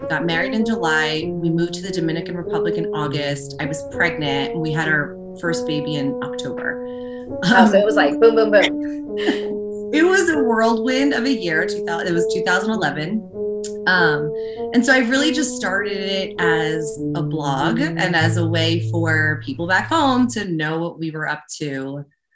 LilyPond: \new Staff \with { instrumentName = "tuba" } { \time 4/4 \tempo 4 = 99 cis'8 c'8 ais4 f4 fis4 | gis4 cis4 cis'8 b8 ais4 | fis4 b2. | cis'4 d'2 gis4~ |
gis4 a2 gis4 | a4 fis4 gis4 a4 | ais4 b4 gis4 a4 | d4 e4 a,2 | }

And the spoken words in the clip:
We got married in July. We moved to the Dominican Republic in August. I was pregnant and we had our first baby in October. Oh, so it was like boom, boom, boom. it was a whirlwind of a year. 2000, it was 2011. Um, and so I really just started it as a blog and as a way for people back home to know what we were up to,